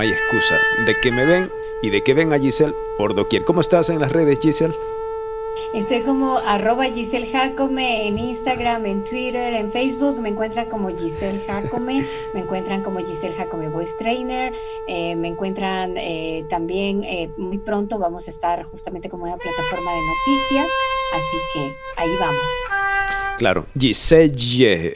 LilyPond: \new Staff \with { instrumentName = "oboe" } { \time 4/4 \tempo 4 = 82 a'4. gis'8 a'2~ | a'1~ | a'1~ | a'1~ |
a'1~ | a'1~ | a'2~ a'8 b'8 c''4~ | c''2 b'4 g'4 | }